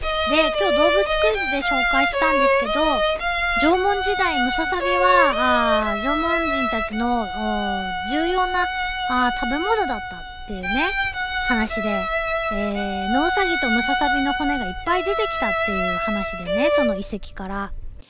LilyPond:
\new Staff \with { instrumentName = "violin" } { \time 4/4 \tempo 4 = 113 dis''4 d''4 dis''8 g''8 f''4 | cis''4 dis''4 f''4 fis''4~ | fis''4 cis''4 dis''4 e''4~ | e''4 fis''2.~ |
fis''1 | g''4 fis''4 e''2 | fis''1 | e''2. d''4 | }